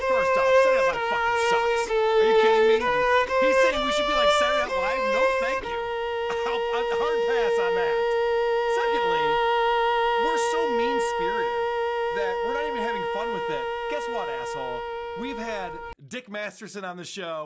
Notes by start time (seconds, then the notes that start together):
0.00 C5
0.92 A#4
1.87 A4
2.79 B4
3.28 C5
3.72 D5
4.68 C5
5.63 A#4